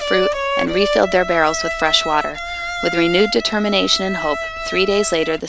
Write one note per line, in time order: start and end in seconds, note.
0.00 0.33 D5
0.33 0.66 C#5
0.68 1.01 D5
1.03 2.34 E5
2.34 3.35 F5
3.38 5.40 E5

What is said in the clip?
fruit, and refilled their barrels with fresh water. With renewed determination and hope, three days later the